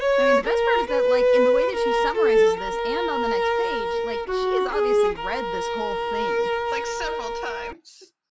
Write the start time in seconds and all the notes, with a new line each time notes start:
0.00 C#5
0.44 A#4
0.87 B4
1.72 A#4
2.14 A4
2.57 A#4
4.26 F#4
4.72 G#4
5.15 A#4